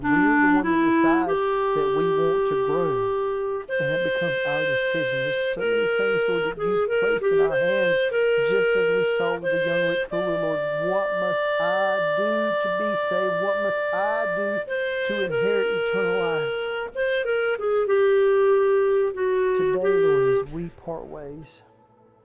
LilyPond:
\new Staff \with { instrumentName = "clarinet" } { \time 4/4 \tempo 4 = 94 d'4 e'4 g'2~ | g'4.~ g'16 c''2~ c''16~ | c''8. ais'4. gis'8 ais'8 g'8 c''16~ | c''8. ais'2 c''4 d''16~ |
d''1~ | d''2. c''4 | ais'2~ ais'8 c''8 ais'8 gis'8 | g'2 fis'4 g'4 | }